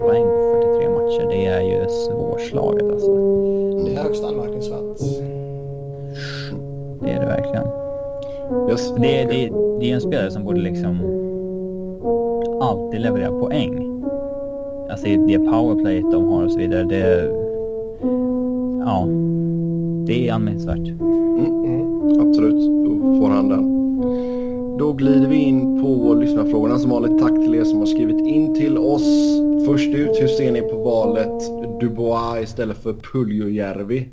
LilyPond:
\new Staff \with { instrumentName = "tuba" } { \time 4/4 \tempo 4 = 60 ais2~ ais8 gis8 g4 | gis4 cis2 cis'4~ | cis'8 b8 ais8 gis8 fis8 f8 fis4 | ais4 b4 cis'4 dis'4 |
e'4 a4 b4 e4~ | e4 e'4 d'4 c'4 | b4 c'4 d'4 dis'4~ | dis'4 d'4 a4 ais4 | }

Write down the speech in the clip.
poäng på 43 matcher. Det är ju svårslaget alltså. Mm. Det är högst anmärkningsvärt. Det är det verkligen. Yes, det, okay. det, det är en spelare som borde liksom alltid leverera poäng. Alltså det powerplayet de har och så vidare. Det... Ja. Det är anmärkningsvärt. Mm. Mm. Absolut, då får han den. Då glider vi in på lyssnarfrågorna som vanligt. Tack till er som har skrivit in till oss. Först ut, hur ser ni på valet Dubois istället för Puljujärvi